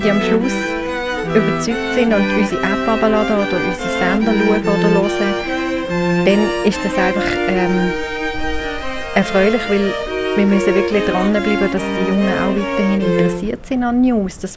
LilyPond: <<
  \new Staff \with { instrumentName = "violin" } { \time 4/4 \tempo 4 = 143 e''4 g''4 fis''4 e''4 | fis''4 g''4 e''4. f''8 | g''4 f''4 g''4 a''4 | g''2 a''4 ais''4 |
a''8 g''8 f''4 g''2~ | g''2 f''4. dis''8~ | dis''4 cis''4 dis''4 f''4 | dis''2 cis''4 c''4 | }
  \new Staff \with { instrumentName = "violin" } { \time 4/4 g'8 a'8 b'4.~ b'16 a'16 g'4 | a'4 b'4 g'2~ | g'4 c''4 ais'4 a'4 | d''4 c''2 d''4 |
c''4. ais'2~ ais'8 | dis''2. d''4 | ais'2 gis'8 fis'8 f'4 | ais'4 c''4 ais'4 a'4 | }
  \new Staff \with { instrumentName = "viola" } { \time 4/4 b4 e'4. dis'8 b4 | c'4 d'4 c'2 | d'4 c'4 e'4 f'4~ | f'4 e'4 f'2 |
dis'4 f'2 dis'4 | ais'4 c''2 ais'4 | fis'4 f'4 dis'4 cis'4~ | cis'4 c'4 cis'8 dis'8 f'4 | }
  \new Staff \with { instrumentName = "cello" } { \time 4/4 e8 fis8 g8 a8 b4 e4 | a4 g4 c'2 | b4 a4 g4 f4 | ais4 c'4 f4 ais4 |
c'4 d'4 dis'2~ | dis'8 d'8 c'8 ais8 a4 ais4 | dis'4 ais4 c'4 cis'4 | g4 a4 ais4 f4 | }
>>